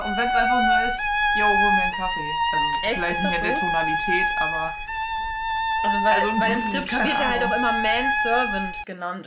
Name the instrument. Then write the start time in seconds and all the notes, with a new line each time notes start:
violin
0.00 F#5
0.98 G#5
1.92 A#5
2.92 G#5
4.87 A5
6.88 G#5